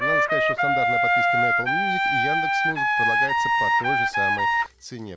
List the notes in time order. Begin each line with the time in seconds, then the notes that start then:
0.00 D5
0.29 D#5
0.57 F5
1.65 G5
2.75 G#5
3.28 A#5
3.83 G5
4.12 G#5
4.38 A#5